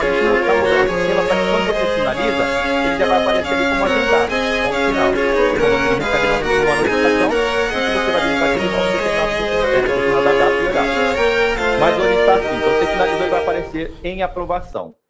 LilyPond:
<<
  \new Staff \with { instrumentName = "violin" } { \time 4/4 \tempo 4 = 140 cis''2. dis''4~ | dis''4 f''2 dis''4 | f''4 fis''4 gis''4 f''8 dis''8 | cis''4 fis''4 f''4 fis''8 ais''8 |
gis''4 fis''2 f''4 | dis''2. cis''4~ | cis''4 f''4 g''4 f''8 dis''8 | d''4 dis''2. | }
  \new Staff \with { instrumentName = "violin" } { \time 4/4 gis'4 ais'8 c''8 cis''2 | c''4 cis''2 dis''4 | cis''2 dis''4 cis''4 | gis'4 ais'4 b'4 ais'4 |
gis'4 cis''4 dis''4. cis''8~ | cis''2 c''4 gis'4~ | gis'4 cis''2 c''4 | ais'1 | }
  \new Staff \with { instrumentName = "cello" } { \time 4/4 f'4. fis'8 gis'4 ais'4 | gis'1~ | gis'4 ais'4 gis'4. fis'8 | f'8 dis'8 cis'4 gis'4 fis'8 f'8 |
dis'4 ais'4 gis'2 | ais'4 gis'4. fis'8 f'4~ | f'4 gis'4 ais'4 f'4~ | f'4 g'2. | }
  \new Staff \with { instrumentName = "bassoon" } { \time 4/4 cis'8 c'8 ais4 f4 fis4 | gis4 cis4 cis'4 c'4 | cis'4 c'8 ais8 c'4 cis'4~ | cis'8 b8 ais4 gis4 ais4 |
c'4 ais4 c'4 cis'4 | fis4 gis2 cis4~ | cis4 cis'8 c'8 ais4 a4 | ais4 dis2. | }
>>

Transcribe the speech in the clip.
A gente está mudando o sistema para que quando você finaliza, ele já vai aparecer ali como agendado. Ponto final. O condomínio recebe uma notificação de que você vai visitar aquele imóvel em determinada, é, determinada data e horário. Mas hoje está assim. Então você finalizou e vai aparecer em aprovação.